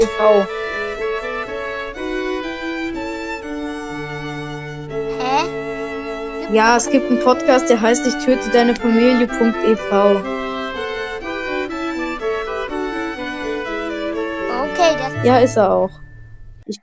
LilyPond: <<
  \new Staff \with { instrumentName = "violin" } { \time 4/4 \tempo 4 = 123 e''1 | fis''4 g''4 a''4 fis''4~ | fis''2 e''2~ | e''2 d''4 e''4 |
fis''4 g''4 f''4 e''4 | d''4 e''4 fis''4 g''4 | a''4 e''4 fis''2 | e''8 d''8 cis''4 d''4 e''4 | }
  \new Staff \with { instrumentName = "oboe" } { \time 4/4 cis''4 d''4 cis''8 d''8 cis''4 | b'2 a'2~ | a'1~ | a'1~ |
a'4 b'4 a'4 g'8 a'8 | b'4 c''2 b'4 | e''8 d''8 cis''8 b'8 a'4 b'4~ | b'4 a'2. | }
  \new Staff \with { instrumentName = "viola" } { \time 4/4 a'4 b'4 a'2 | fis'4 e'2 d'4~ | d'2 cis'2~ | cis'2 f'4 e'4 |
d'2 c'8 d'8 e'8 f'8 | g'2 a'4 g'8 fis'8 | e'4 a'8 g'8 fis'8 e'8 d'4 | e'2 d'2 | }
  \new Staff \with { instrumentName = "tuba" } { \time 4/4 a4. gis8 a8 b8 cis'4 | dis'4 e'4 cis'4 d'4 | d2 a2~ | a2 d'4 cis'4 |
d'4 g4 a8 b8 c'4 | g4 c'4 b8 a8 e'8 d'8 | cis'8 b8 a4 d'8 cis'8 b8 a8 | gis4 a8 g8 fis8 d8 a,4 | }
>>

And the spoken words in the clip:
e .tv. Hä? Gibt's Ja, das es gibt einen? Podcast, der heißt Ich töte deine Familie. Punkt e .ev. Okay, ist Ja, ist er auch. Ich